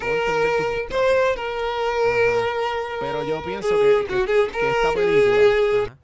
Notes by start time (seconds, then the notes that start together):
0.00 A#4
0.90 C5
1.36 A#4
3.60 G#4
4.09 F#4
4.26 G#4
4.53 A#4
4.96 G#4